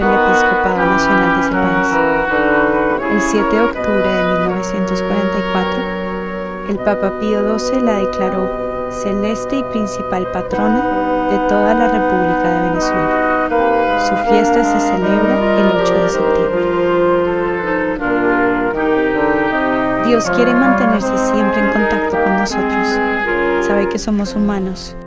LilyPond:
<<
  \new Staff \with { instrumentName = "flute" } { \time 4/4 \tempo 4 = 80 b'2 ais'4 b'4 | cis''4 dis''4 cis''2~ | cis''4 dis''2.~ | dis''2 fis''2~ |
fis''4 dis''4 f''2 | dis''4 d''8 c''2~ c''8 | ais'2 dis''4 cis''4 | c''4 ais'4 gis'4 ais'4 | }
  \new Staff \with { instrumentName = "oboe" } { \time 4/4 fis'4 g'4 fis'2 | gis'8 ais'8 b'4 ais'2~ | ais'4 b'2.~ | b'1~ |
b'4 fis'4 b'4 ais'4~ | ais'2. a'4 | f'4 g'2 f'4 | dis'8 gis'4 g'8 gis'2 | }
  \new Staff \with { instrumentName = "clarinet" } { \time 4/4 b4 cis'2 dis'4 | e'4 fis'2.~ | fis'1~ | fis'2 dis'2~ |
dis'2. d'4 | dis'8 f'8 g'4 f'4. dis'8 | d'4 dis'2 gis8 ais8 | c'8. cis'16 dis'8 ais8 c'4 f'4 | }
  \new Staff \with { instrumentName = "bassoon" } { \time 4/4 dis4 e4 fis8 e8 d4 | cis4 b,4 fis2~ | fis4 b,2.~ | b,2 b2~ |
b2 ais8 gis8 ais8 gis8 | g4 f8 dis8 f2 | ais,4 dis8 d8 c4 f8 g8 | gis4 dis'8 dis8 gis4 cis4 | }
>>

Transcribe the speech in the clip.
el Episcopado Nacional de ese país. El 7 de octubre de 1944, el Papa Pío XII la declaró celeste y principal patrona de toda la República de Venezuela. Su fiesta se celebra el 8 de septiembre. Dios quiere mantenerse siempre en contacto con nosotros. Sabe que somos humanos,